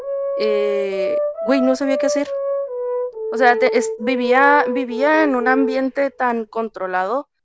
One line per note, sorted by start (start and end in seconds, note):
0.00 0.89 C#5
0.89 1.34 D5
1.34 1.79 E5
1.80 2.24 D5
2.24 2.67 C#5
2.67 3.12 B4
3.12 3.98 A4
3.98 4.87 B4
4.88 5.10 A4
5.10 5.33 G#4
5.37 5.81 A4